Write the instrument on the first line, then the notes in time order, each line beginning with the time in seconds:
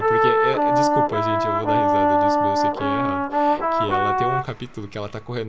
trombone
0.00 A4
0.55 D4
1.11 E4
1.64 D4
2.79 C#4
3.31 D4
3.60 E4
3.90 F#4